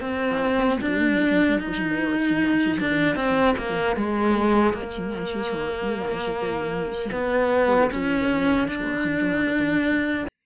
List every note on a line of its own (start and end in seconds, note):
0.00 0.79 C4
0.81 1.59 D4
1.59 2.77 D#4
2.79 3.15 D4
3.15 3.55 C4
3.57 3.96 A#3
3.96 4.73 G#3
4.73 7.10 A#3
7.11 7.90 B3
7.91 8.67 C#4
8.67 10.25 D4